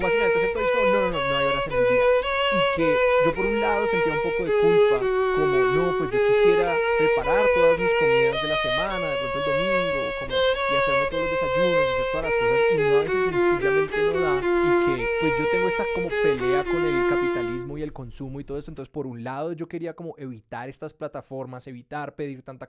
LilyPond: \new Staff \with { instrumentName = "violin" } { \time 4/4 \tempo 4 = 108 ais'4 b'4 cis''4 b'4 | cis''4 b'4 ais'2 | gis'4 fis'2 gis'4 | ais'4 b'4 ais'4 dis''4 |
cis''2~ cis''8 c''8 cis''4 | c''2 ais'4 gis'8 fis'8 | f'8 g'8 gis'8 fis'8 f'4 ais'4~ | ais'4 gis'8 fis'8 f'2 | }